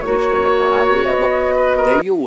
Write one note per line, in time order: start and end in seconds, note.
0.00 1.04 A#3
0.00 2.02 F#4
0.00 1.00 C#5
0.00 1.54 C#5
1.04 2.02 B3
1.04 2.02 D#5
1.55 1.76 B4
1.76 2.01 A#4